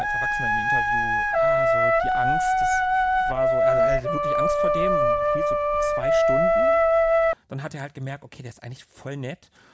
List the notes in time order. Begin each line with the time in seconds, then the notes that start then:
0.00 G#5
1.33 E5
1.99 F#5
3.33 E5
4.03 D5
6.01 E5